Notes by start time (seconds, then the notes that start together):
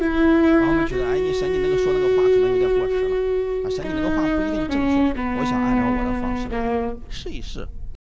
0.00 E4
0.90 F#4
3.83 D#4
4.69 C#4
5.15 B3
6.50 A#3